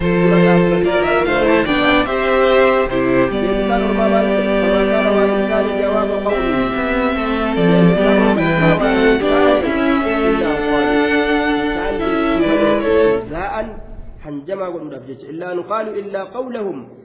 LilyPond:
<<
  \new Staff \with { instrumentName = "violin" } { \time 4/4 \tempo 4 = 145 c''2 d''8 e''8 f''8 a''8 | g''4 e''2 c''4 | d''1~ | d''2.~ d''16 e''8.~ |
e''2~ e''16 d''4.~ d''16~ | d''16 g''4 fis''4 d''4 e''8.~ | e''4~ e''16 fis''2~ fis''8.~ | fis''4 e''4 d''4 cis''4 | }
  \new Staff \with { instrumentName = "violin" } { \time 4/4 a'2 ais'4 c''4 | d''4 c''2 g'4~ | g'1~ | g'1~ |
g'4~ g'16 a'2 g'8 a'16~ | a'16 b'4 a'4 g'4 e'8.~ | e'16 a'2.~ a'8.~ | a'2 b'4 a'4 | }
  \new Staff \with { instrumentName = "viola" } { \time 4/4 f'2.~ f'8 e'8 | d'4 g'2 e'4 | b1~ | b2.~ b16 c'8.~ |
c'2.~ c'16 b8.~ | b16 e'8 d'8 c'4 d'4 cis'8.~ | cis'4~ cis'16 d'2~ d'8.~ | d'4 e'2. | }
  \new Staff \with { instrumentName = "cello" } { \time 4/4 f2 ais4 a4 | b4 c'2 c4 | g1~ | g2.~ g16 c'8.~ |
c'16 b4 a4 f4 g8.~ | g16 e4 a4 b4 cis'8.~ | cis'16 a4 d'2~ d'8.~ | d'4 cis'4 gis4 a4 | }
>>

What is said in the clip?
dura dhaabbate irraa dhoowwa waan munkara kan deebisaan ormaa maal ta'e famaa kaana waa hin taane jawaaba qawmihi deebisaa orma isaa waa hin taane illaa an qaaluu isaan jechuu malee istihzaa'an hanjamaa godhuudhaaf jecha illaa an qaaluu illaa qawlahum